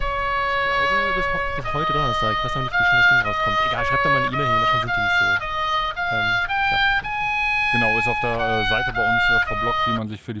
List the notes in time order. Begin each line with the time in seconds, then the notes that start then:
0.00 C#5
1.64 D#5
2.71 F5
3.24 D#5
3.76 C#5
4.31 D#5
4.87 F5
5.40 D#5
5.96 F5
6.48 G5
7.03 G#5
8.38 F#5
8.93 F5
9.46 D#5